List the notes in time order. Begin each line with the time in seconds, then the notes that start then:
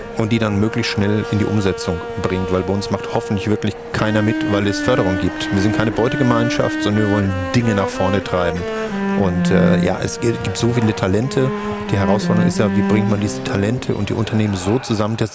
0.00 A#3
3.97 D#4
4.61 D4
5.24 D#4
5.96 D4
6.60 D#4
6.92 D4
7.26 C4
7.61 B3
7.93 C4
8.21 A#3
8.58 A3
8.90 G3
9.24 F3
9.91 A#3
11.22 G#3
11.87 G3
12.22 F3
12.52 G3
13.19 C3